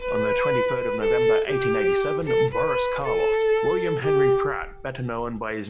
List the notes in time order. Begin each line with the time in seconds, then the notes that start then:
0.00 B4
1.00 A4
1.47 G4
2.26 A4
2.51 B4
3.04 A4
4.01 G4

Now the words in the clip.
On the 23rd of November 1887, Boris Karloff, William Henry Pratt, better known by his